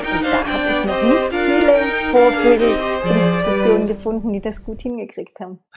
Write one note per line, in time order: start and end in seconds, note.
0.00 0.43 D#4
0.00 0.23 D#4
0.00 0.23 A#4
0.00 0.22 G5
0.22 0.44 D4
0.22 0.44 C5
0.22 0.43 F5
0.43 0.67 C4
0.43 0.85 D4
0.43 0.88 D5
0.43 0.86 G5
0.67 0.88 B3
0.86 1.30 C4
0.86 1.30 G4
0.86 1.30 C5
0.86 1.28 D#5
1.30 1.73 D4
1.30 1.73 F4
1.30 2.36 A#4
1.30 1.73 F5
1.73 2.15 D#4
1.73 2.16 D#4
1.73 2.14 G5
2.14 2.59 A#3
2.14 2.59 D4
2.14 2.57 F5
2.36 2.57 G#4
2.59 3.01 C4
2.59 2.79 D#4
2.59 2.79 G4
2.59 3.02 D#5
2.79 3.00 G4
2.79 3.42 C5
3.00 3.44 F3
3.00 3.43 G#4
3.00 3.90 D5
3.43 3.86 G3
3.43 3.64 G4
3.43 3.85 B4
3.65 3.86 F4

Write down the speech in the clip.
Und da habe ich noch nicht viele Vorbildinstitutionen gefunden, die das gut hingekriegt haben.